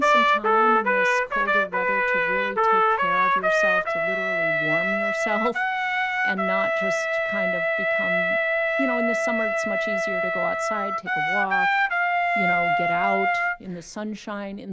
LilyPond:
\new Staff \with { instrumentName = "trumpet" } { \time 4/4 \tempo 4 = 141 d''4 a'4 b'4 cis''8 d''8 | b'2 a'4 cis''4 | dis''4 e''2.~ | e''4 fis''2 e''4~ |
e''1~ | e''1~ | e''2 fis''4 g''4 | f''1 | }